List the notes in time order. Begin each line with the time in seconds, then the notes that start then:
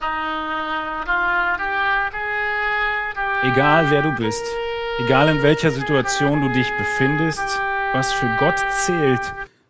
0.00 D#4
1.05 F4
1.58 G4
2.12 G#4
3.15 G4
4.22 A#4
5.79 G#4
6.03 G4
6.32 G#4
7.35 G4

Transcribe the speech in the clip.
Egal wer du bist, Egal in welcher Situation du dich befindest, was für Gott zählt,